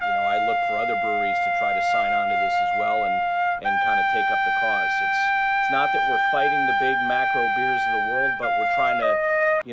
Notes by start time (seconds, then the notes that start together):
0.00 F5
3.63 G5
8.42 F5
9.02 D#5